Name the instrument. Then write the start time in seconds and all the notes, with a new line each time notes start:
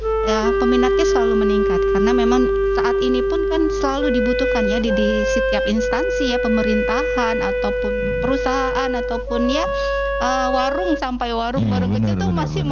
clarinet
0.00 A4
0.42 G4
3.96 B4
4.84 C5
5.74 B4
9.26 C#5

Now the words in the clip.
ya peminatnya selalu meningkat. Karena memang saat ini pun kan selalu dibutuhkan ya di, di setiap instansi ya pemerintahan ataupun perusahaan ataupun ya uh, warung sampai warung hmm, baru kecil itu masih bener.